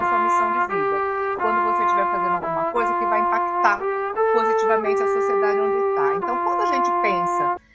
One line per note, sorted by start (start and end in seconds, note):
0.00 0.69 F4
0.69 1.38 G4
1.39 2.41 F4
2.41 2.75 E4
2.75 3.78 F4
3.80 4.14 G4
4.16 4.83 A4
4.83 6.21 G4
6.21 7.57 F4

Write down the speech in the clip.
a sua missão de vida. Quando você estiver fazendo alguma coisa que vai impactar positivamente a sociedade onde está. Então, quando a gente pensa